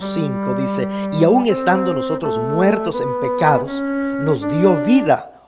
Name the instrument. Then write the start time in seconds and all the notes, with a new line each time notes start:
bassoon
0.00 G3
1.47 C4
2.22 A3
2.91 B3
3.64 C#4
4.40 D4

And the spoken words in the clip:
5 dice, y aun estando nosotros muertos en pecados, nos dio vida